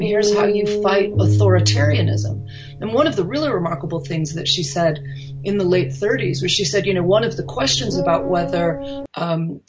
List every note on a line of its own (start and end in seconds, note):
0.00 1.13 G#3
1.14 2.27 G#2
2.27 7.91 C#3
7.91 9.05 C#4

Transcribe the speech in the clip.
Here's how you fight authoritarianism. And one of the really remarkable things that she said in the late 30s was she said, you know, one of the questions about whether, um,